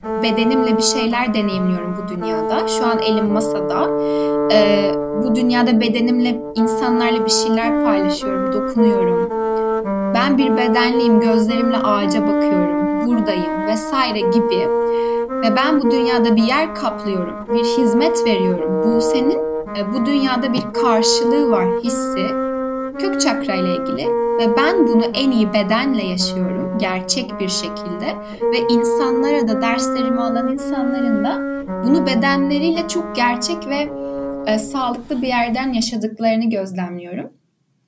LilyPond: \new Staff \with { instrumentName = "bassoon" } { \time 4/4 \tempo 4 = 55 a4 gis4 a4 d4~ | d2 a4 d'8 c'8 | ais8 a8 g8 a8 ais8 c'8 d'4 | dis'4 ais4 c'8 ais8 gis4 |
ais4 dis4 gis4 ais4 | c'4 cis'8 c'8 ais4 gis4 | fis4 gis4 ais4 c'4 | cis'4 fis4 gis4 cis4 | }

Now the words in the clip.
Bedenimle bir şeyler deneyimliyorum bu dünyada. Şu an elim masada. E, bu dünyada bedenimle insanlarla bir şeyler paylaşıyorum, dokunuyorum. Ben bir bedenliyim, gözlerimle ağaca bakıyorum, buradayım vesaire gibi ve ben bu dünyada bir yer kaplıyorum, bir hizmet veriyorum. Bu senin e, bu dünyada bir karşılığı var hissi kök çakra ile ilgili ve ben bunu en iyi bedenle yaşıyorum gerçek bir şekilde ve insanlara da derslerimi alan insanların da bunu bedenleriyle çok gerçek ve e, sağlıklı bir yerden yaşadıklarını gözlemliyorum.